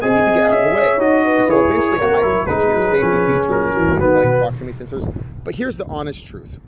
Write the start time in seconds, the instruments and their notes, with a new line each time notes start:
0.00 tuba C4, trombone G#4, horn D#5, trumpet G#5
0.49 tuba C#4, trumpet E5
0.76 horn C#5
0.96 tuba D#4, trombone F#4, trumpet D#5
1.24 horn B4
1.47 tuba E4, trombone G#4, trumpet C#5
1.74 horn A#4
1.89 horn G#4
1.98 tuba A#3, trombone F#4, horn A#4
2.21 tuba F#3, trombone E4
2.46 tuba G#3, trombone D#4, horn G#4, trumpet B4
2.76 tuba F#3
2.98 tuba F3, trombone C#4
3.27 tuba C#3
3.48 tuba F#3, trumpet A#4
3.73 tuba E3, horn F#4
3.98 tuba D#3, trombone B3, trumpet B4
4.22 tuba B2